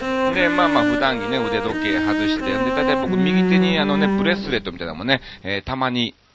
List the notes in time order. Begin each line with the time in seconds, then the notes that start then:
0.00 C4
0.36 D4
1.02 A#3
1.71 D#4
2.39 C4
3.07 F#3
3.75 G3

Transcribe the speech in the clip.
で、まあまあ普段着ね、腕時計外して、で、だいたい僕右手にあのね、ブレスレットみたいなのもね、え、たまに